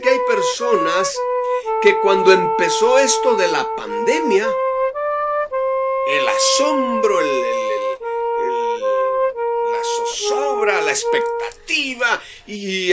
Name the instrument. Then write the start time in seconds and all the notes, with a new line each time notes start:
saxophone
0.00 B4
0.57 C#5
1.13 B4
1.62 A4
3.84 A#4
4.41 C5
4.92 D5
5.50 C5
7.99 A#4
8.79 C5
9.32 A#4
10.19 G#4
10.99 A#4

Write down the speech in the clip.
que hay personas que cuando empezó esto de la pandemia, el asombro, el, la zozobra, la expectativa, y